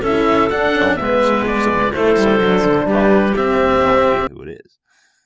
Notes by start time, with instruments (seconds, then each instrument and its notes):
0.00 cello C#4, horn E4, clarinet A4, oboe E5
0.49 horn D4, cello D4, oboe F#5
0.73 horn C#4
0.96 cello G#3, horn B3, clarinet B4, oboe E5
1.47 oboe D5
1.92 cello A3, horn E4, clarinet A4, oboe C5
2.17 cello G3
2.39 cello F#3, horn D4
2.64 cello D3
2.86 cello G3, clarinet G4, oboe B4
3.35 horn C4, cello C4, oboe E5